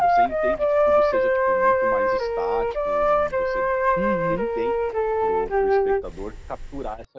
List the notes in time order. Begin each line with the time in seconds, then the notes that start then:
0.00 F5
0.29 D#5
0.58 D5
1.12 C5
2.19 A#4
2.74 D5
3.31 C5
4.37 A#4
4.93 A4
5.49 G4